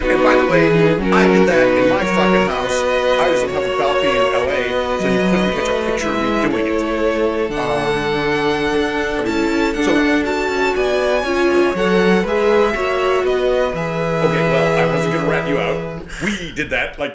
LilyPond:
<<
  \new Staff \with { instrumentName = "violin" } { \time 4/4 \tempo 4 = 120 b'2 ais'4 b'4 | cis''4 dis''2 cis''4~ | cis''4 dis''2. | e''4 cis''2 fis''4~ |
fis''2~ fis''8 a''4 fis''8~ | fis''8 a''4 gis''2 fis''8~ | fis''8 e''2 dis''4 e''8~ | e''1 | }
  \new Staff \with { instrumentName = "violin" } { \time 4/4 fis'4 gis'4 fis'2 | ais'4 b'2 cis''4~ | cis''4 b'2.~ | b'4 a'2.~ |
a'1~ | a'4. d''4 cis''4.~ | cis''8 b'4 cis''4 b'4.~ | b'1 | }
  \new Staff \with { instrumentName = "viola" } { \time 4/4 dis'4 e'8 dis'8 cis'4 dis'4 | fis'1~ | fis'1 | e'2. d'4~ |
d'2~ d'8 e'4 d'8~ | d'8 fis'2 f'4 a'8~ | a'8 gis'4 fis'2 gis'8~ | gis'1 | }
  \new Staff \with { instrumentName = "cello" } { \time 4/4 b4 e4 fis4 b,4 | fis4 b2 ais4~ | ais4 b4 fis4 a4 | gis4 a2 d4~ |
d4. d'4 cis'4 d'8~ | d'4 cis'8 b4 cis'4 fis8~ | fis8 gis4 ais4 b4 e8~ | e1 | }
>>